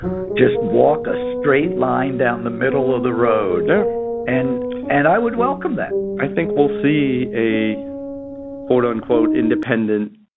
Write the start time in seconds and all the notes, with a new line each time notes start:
0.03 F#3
0.28 G#3
0.54 A#3
1.06 B3
1.62 F#3
2.68 B3
3.20 A#3
3.47 G#3
3.75 A#3
4.29 B3
4.82 C#4
5.36 F#3
5.89 G3
6.42 G#3
7.49 C#4
9.10 D#4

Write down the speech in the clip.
just walk a straight line down the middle of the road. Yeah. And and I would welcome that. I think we'll see a quote unquote independent